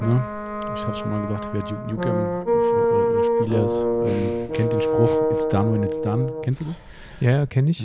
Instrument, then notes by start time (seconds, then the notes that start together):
bassoon
0.00 G#3
1.96 F3
2.45 A#3
3.48 A#2
4.48 D#3